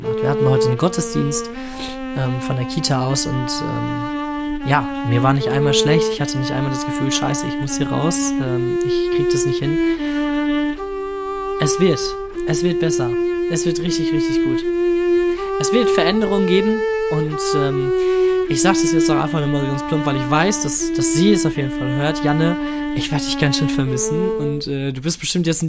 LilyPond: \new Staff \with { instrumentName = "viola" } { \time 4/4 \tempo 4 = 78 a4 ais4 c'2 | d'2 cis'4 a4 | d'2 cis'4 f'4~ | f'8 e'8 d'4 g'2 |
f'2 e'4 f'4 | g'4 a'4. g'8 fis'4 | e'4 d'2 e'4 | d'2 cis'4 a4 | }